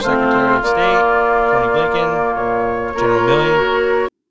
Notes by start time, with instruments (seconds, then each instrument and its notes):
0.00 bassoon A3, clarinet C4, oboe F4, flute C5
0.62 bassoon A#3, clarinet A#3, flute D5
2.34 bassoon A#2, flute C#5
2.93 bassoon A#3, clarinet F4, oboe A#4
3.54 clarinet F#4